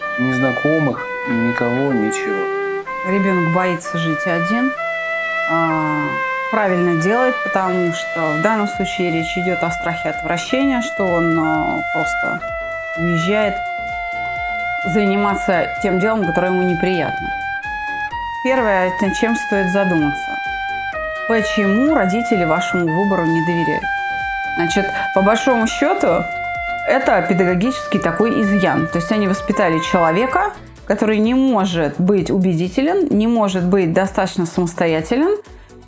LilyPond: \new Staff \with { instrumentName = "trumpet" } { \time 4/4 \tempo 4 = 63 d''4 b'4 g'4 c''4 | d''4 e''4 c''4 d''4 | e''4 f''2 e''4 | f''4 e''4 f''2~ |
f''4 g''4. gis''8 ais''4 | gis''4 g''4 dis''4 f''4 | a''4 g''2 f''4~ | f''4 d''2 c''4 | }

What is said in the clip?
незнакомых, никого, ничего. Ребенок боится жить один. А, правильно делает, потому что в данном случае речь идет о страхе отвращения, что он а, просто уезжает заниматься тем делом, которое ему неприятно. Первое, над чем стоит задуматься. Почему родители вашему выбору не доверяют? Значит, по большому счету, это педагогический такой изъян. То есть они воспитали человека, который не может быть убедителен, не может быть достаточно самостоятелен.